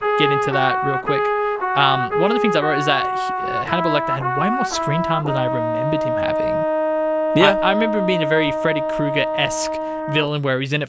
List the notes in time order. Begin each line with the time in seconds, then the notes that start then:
0.01 G#4
0.51 F#4
1.06 G#4
1.60 F#4
2.10 G#4
2.61 F#4
3.67 E4
4.21 F#4
4.71 E4
5.27 D#4